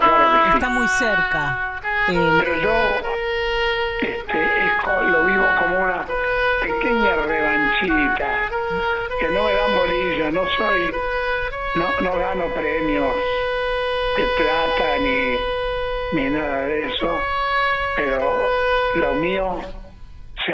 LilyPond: \new Staff \with { instrumentName = "oboe" } { \time 4/4 \tempo 4 = 99 e'4 fis'2 gis'8 ais'8 | b'4 ais'2 gis'4 | fis'2 b'4 ais'4 | gis'4 fis'8 gis'8 ais'4 b'4~ |
b'4 cis''4 b'4 cis''4 | b'1~ | b'1 | cis''2 b'2 | }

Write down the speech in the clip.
claro que sí. Está muy cerca. El- Pero yo este, es lo vivo como una pequeña revanchita, que no me dan bolilla, no soy, no, no gano premios de plata ni, ni nada de eso, pero lo mío se